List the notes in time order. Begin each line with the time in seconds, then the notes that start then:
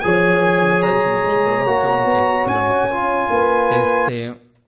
0.00 F3 G#4 C#5 G#5
0.82 F#3 A#5
1.25 G#3
1.66 A#3 F#4
2.04 B3
2.45 C#4 G#5
2.90 F4
3.30 A#3 B4